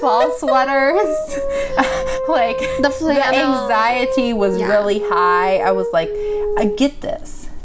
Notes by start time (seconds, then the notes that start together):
0.00 B4
0.45 C#5
0.85 D#5
1.27 C#5
1.69 C5
3.04 C#5
3.25 C5
3.44 C#5
3.89 C5
4.30 A#4
4.74 G#4
5.54 A#4
5.99 G#4